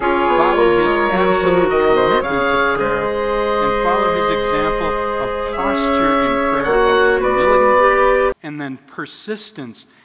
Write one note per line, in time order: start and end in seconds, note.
0.00 0.27 C#4
0.00 1.12 F4
0.00 0.55 G#4
0.00 1.68 C#5
0.27 0.55 B3
0.55 0.83 A#3
0.55 1.95 A#4
0.83 1.11 G#3
1.11 1.39 F#3
1.11 2.23 F#4
1.41 1.68 F3
1.69 2.22 D#3
1.69 2.23 D#5
1.95 2.21 C5
2.21 2.77 C#3
2.21 6.68 G#4
2.21 2.76 C#5
2.21 2.78 F5
2.78 5.57 G#3
2.78 5.56 C5
2.78 5.52 D#5
5.52 6.65 C#4
5.52 7.20 C#5
5.52 6.63 E5
6.63 7.20 A#3
6.63 7.78 F#4
6.63 7.19 F#5
7.20 8.32 B3
7.20 8.31 B4
7.20 8.32 D5
7.78 8.32 G4